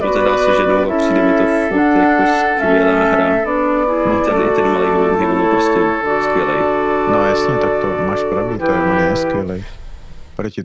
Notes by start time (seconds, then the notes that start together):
0.00 B3 F#4 B4 D5
0.86 C#4 E4 A4 E5
1.69 D4 F#5
2.56 A3 C#4 E5
3.43 B3 D4 D5
3.86 E4 G#4
4.28 A3 F#4 A4
5.15 E4 C#5
6.00 D3 F#4 D5
8.58 E3 E4 G4 B4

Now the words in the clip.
rozehrál se ženou a přijde mi to furt jako skvělá hra. No, I, ten, tak... I ten malý Gloomhaven je prostě skvělý. No jasně, tak to máš pravdu, to je, on je skvělý. Proti